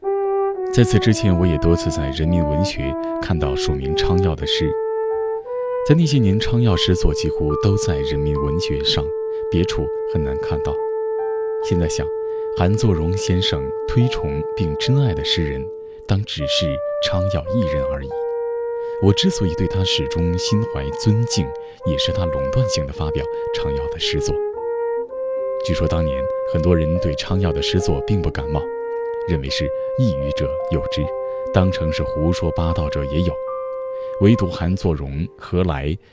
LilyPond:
\new Staff \with { instrumentName = "horn" } { \time 4/4 \tempo 4 = 55 g'8 fis'8 e'4 d'8 e'8 fis'8 g'8 | a'4 b'8 a'2~ a'8~ | a'1~ | a'2. d''4 |
c''8 ais'2.~ ais'8 | c''4 ais'4 gis'8 ais'8 c''4~ | c''4 gis'4 ais'4 c''4~ | c''1 | }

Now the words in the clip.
在此之前，我也多次在人民文学看到署名昌耀的诗。在那些年，昌耀诗作几乎都在人民文学上，别处很难看到。现在想，韩作荣先生推崇并珍爱的诗人。当只是昌耀一人而已。我之所以对他始终心怀尊敬，也是他垄断性的发表昌耀的诗作。据说当年很多人对昌耀的诗作并不感冒，认为是抑郁者有之，当成是胡说八道者也有。唯独韩作荣、何来、